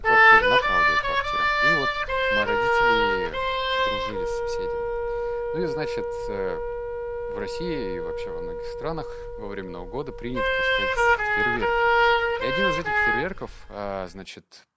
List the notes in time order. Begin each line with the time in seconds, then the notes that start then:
0.03 A4
0.41 B4
0.61 D5
1.03 C#5
1.23 D5
2.08 C5
2.46 A#4
3.33 C5
4.12 A#4
10.34 C5
10.96 A#4
11.18 G#4
11.60 A#4
12.40 C5
12.84 G#4